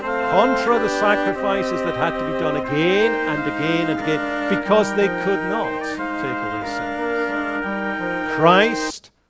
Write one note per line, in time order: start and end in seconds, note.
0.00 0.67 A3
0.00 0.66 C4
0.00 0.68 C5
0.00 0.72 F5
0.67 1.33 B3
0.67 1.34 D4
0.67 2.63 G4
0.67 1.35 G5
1.34 2.99 C4
1.34 2.66 C4
1.34 2.66 D#5
2.63 3.99 D#4
2.63 3.95 C5
2.63 3.32 G5
3.00 3.31 A#3
3.31 4.63 G#3
3.31 4.63 F5
3.99 4.62 D4
3.99 5.63 A#4
4.62 4.98 G3
4.62 6.60 D#4
4.62 5.95 G5
4.99 5.32 F3
5.32 5.96 D#3
5.63 5.80 C5
5.80 5.96 D5
5.96 6.95 G#3
5.96 6.62 C5
5.96 7.61 F5
6.62 7.63 D4
6.62 8.59 A#4
6.95 7.27 A#3
7.27 7.60 G#3
7.61 7.96 G3
7.61 8.90 D#4
7.61 8.90 G5
7.98 8.25 F3
8.25 8.90 D#3
8.59 8.90 C5